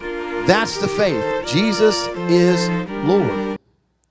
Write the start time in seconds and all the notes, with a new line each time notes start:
0.00 A#3 D4 F4 A#4
0.69 D#3 D#4 G4
1.08 A4 C5
1.40 A#3 F4 A#4 D5
2.13 F3 A4 C5
2.51 D#4
2.85 G3 D4 G4 A#4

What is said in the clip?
that's the faith. Jesus is Lord.